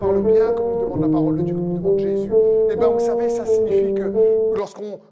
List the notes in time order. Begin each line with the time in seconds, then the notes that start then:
0.01 G3
0.23 A3
0.45 A#3
0.95 D#3
1.37 F3
1.82 G3
2.30 A3
2.77 A#3
3.45 A3
3.68 G3
4.13 A3